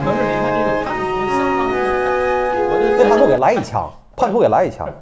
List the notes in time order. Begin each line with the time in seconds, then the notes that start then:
0.00 G#3 D#4 C5 G#5
0.83 D#4 F#4 D#5 A#5
1.27 C#4
1.70 B3 G#5
2.52 F4 G#4
2.96 D#4